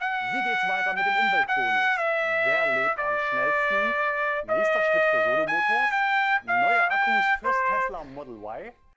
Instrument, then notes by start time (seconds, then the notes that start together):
trumpet
0.00 F#5
0.96 G5
1.48 F#5
1.97 E5
2.96 D5
4.48 D#5
5.47 G#5
5.91 G5
6.47 F5
6.90 G5
7.44 C5